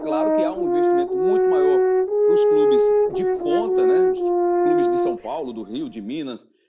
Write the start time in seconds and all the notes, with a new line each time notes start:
0.00 D#4
0.55 F4
1.07 F#4
2.06 G#4
3.12 F#4
3.39 F4
3.64 F#4
4.16 F4